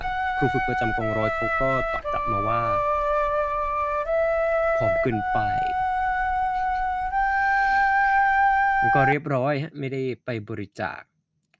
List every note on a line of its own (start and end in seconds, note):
0.01 0.99 F#5
0.99 2.01 E5
2.03 4.05 D5
4.05 5.07 E5
5.09 7.10 F#5
7.10 9.12 G5